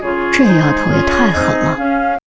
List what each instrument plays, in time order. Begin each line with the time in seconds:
0.00 bassoon C#3, clarinet F4, oboe G#4, flute C#5
0.43 bassoon G#3, clarinet D#4, flute C5
0.88 bassoon C#4, clarinet F4, flute C#5
1.31 bassoon C4, clarinet D#4, flute D#5
1.75 clarinet C#4, bassoon C#4, flute F5